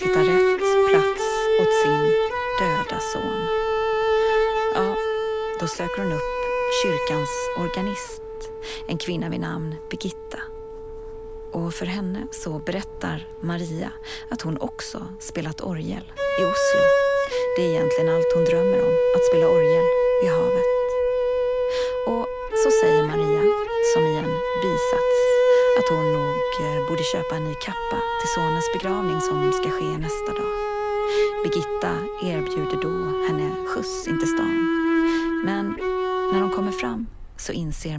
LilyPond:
\new Staff \with { instrumentName = "violin" } { \time 4/4 \tempo 4 = 52 fis'8 g'8 a'4 b'8 a'4.~ | a'4 b'2 a'4~ | a'1~ | a'2 cis''4 b'4~ |
b'2.~ b'8 a'8 | gis'8 ais'8 b'2. | ais'4 fis'4 gis'2 | fis'4. e'4. fis'4 | }